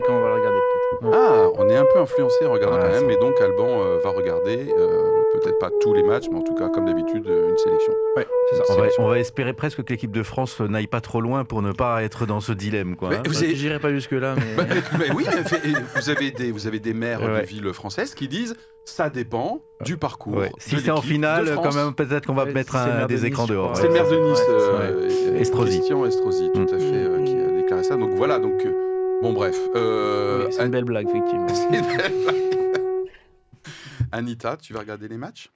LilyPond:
\new Staff \with { instrumentName = "horn" } { \time 4/4 \tempo 4 = 58 b'4 a'8 c''8 b'2~ | b'8 a'4 gis'8 e'4 a'4 | b'4 a'2.~ | a'1~ |
a'1~ | a'2. b'4 | fis'1~ | fis'2 f'4 fis'4 | }